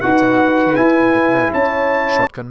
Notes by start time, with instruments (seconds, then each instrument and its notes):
0.00 tuba D#4, trombone F#4, horn B4, trumpet F#5
0.75 trombone E4, tuba E4, trumpet G#5
1.52 tuba C#4, horn C#5, trumpet A5